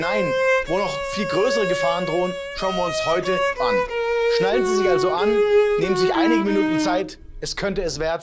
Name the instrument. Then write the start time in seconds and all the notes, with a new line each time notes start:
violin
0.00 C5
0.66 C#5
2.57 D#5
3.23 C#5
3.56 B4
3.89 A#4
4.52 F#4
5.18 G#4
5.82 F#4
6.14 E4
6.46 D#4